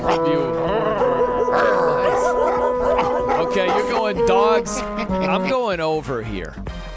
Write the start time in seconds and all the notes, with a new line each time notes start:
0.00 E3
0.96 B3
4.16 A#3
4.64 G#3
5.07 F#3